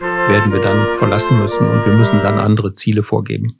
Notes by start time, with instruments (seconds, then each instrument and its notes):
0.00 bassoon F3, clarinet F4, oboe A4, flute C5
0.49 bassoon A#3, oboe A#4, flute D5
0.98 bassoon A3, flute C5, oboe C5
1.47 bassoon A#3, oboe A#4, flute D5
1.97 bassoon G3, clarinet G4, flute E5